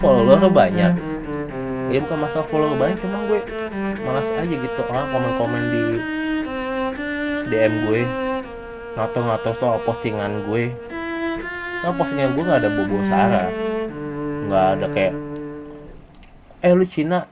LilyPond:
\new Staff \with { instrumentName = "cello" } { \time 4/4 \tempo 4 = 121 g4. f8 dis8 d8 c4 | ais4 a4 ais4 a8 g8 | a4 ais4 c'4 d'4 | dis'4 c'4 d'4 dis'4 |
c'4 ais2.~ | ais2 e'4 f'4 | cis'4 d'4 g4 a4 | d1 | }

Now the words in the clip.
follower banyak. Ya bukan masalah follower banyak cuma gue malas aja gitu. Orang komen-komen di DM gue ngato-ngato soal postingan gue. Nah postingan gue nggak ada bobo Sarah nggak ada kayak eh lu Cina